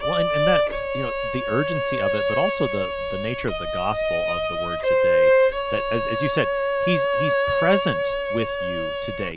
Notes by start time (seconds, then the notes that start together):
0.00 D5
0.71 C#5
3.47 D#5
4.83 C5
5.52 C#5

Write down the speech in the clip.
well, and, and that you know the urgency of it, but also the the nature of the gospel of the word today. That as as you said, he's he's present with you today.